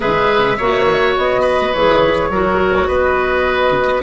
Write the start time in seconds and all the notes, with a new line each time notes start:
0.00 G#3 G#4 B4 E5
0.57 A#3 F#4 C#5
1.16 B3 D#5
1.41 B4
1.73 E3 G#4 C#5
2.29 F#3 F#4 A#4
2.87 B3 B4 D#5